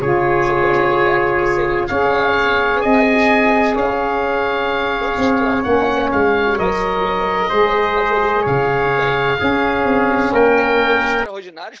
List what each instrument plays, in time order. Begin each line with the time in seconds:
0.00 tuba C#3, saxophone F4, trumpet G#4, oboe C#5
1.87 tuba C#4, saxophone G#4, trumpet C#5, oboe F5
2.81 tuba C4, trumpet D#5, oboe G#5
3.75 tuba C#4, trumpet C#5, oboe F5
5.17 tuba C4
5.63 tuba A#3, saxophone C#4, oboe F#5
6.11 tuba G#3, oboe F5
6.57 tuba F#3, saxophone A#4, oboe D#5
7.48 tuba G#3, saxophone G#4, trumpet C5
8.41 tuba C#3, trumpet C#5, oboe F5
9.37 saxophone C#4, tuba C#4, trumpet G#4
9.84 tuba C4
10.32 tuba A#3, trumpet A#4, oboe G5